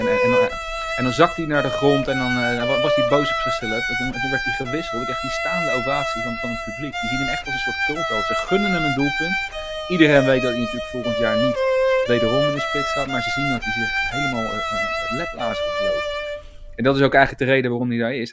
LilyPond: \new Staff \with { instrumentName = "violin" } { \time 4/4 \tempo 4 = 117 b'4 e''2 dis''4 | fis''4 d''4 e''4 fis''4 | g''4 e''2.~ | e''4. f''4 g''4 e''8~ |
e''8 f''4 g''4 dis''4.~ | dis''4. d''4 c''4 d''8~ | d''8 e''4 f''4 g''4 f''8 | e''2 d''2 | }